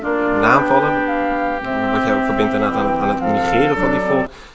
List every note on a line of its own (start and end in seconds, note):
0.00 0.54 A#3
0.00 1.59 D4
0.00 0.54 F4
0.00 0.56 D5
0.54 1.61 B3
0.54 3.20 G4
0.54 1.07 G5
1.07 1.60 F5
1.60 3.73 C4
1.60 2.68 C4
1.60 2.70 E5
2.68 3.19 E3
2.68 3.20 G5
3.19 3.72 F3
3.19 4.27 A4
3.19 3.73 F5
3.74 4.27 F#3
3.74 4.01 D4
3.74 4.27 D5
4.02 4.27 C4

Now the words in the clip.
naamvallen, wat jij ook verbindt inderdaad aan het, aan het migreren van die, vol,